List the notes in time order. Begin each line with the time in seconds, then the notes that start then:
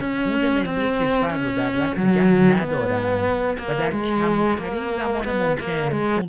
0.00 C#4
0.65 C4
1.29 C#4
1.96 F#3
2.58 B3
3.58 A#3
3.92 G#3
4.57 A#3
5.24 B3
5.60 A#3
5.91 G#3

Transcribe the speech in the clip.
پول ملی کشور رو در دست نگه ندارن و در کمترین زمان ممکن اون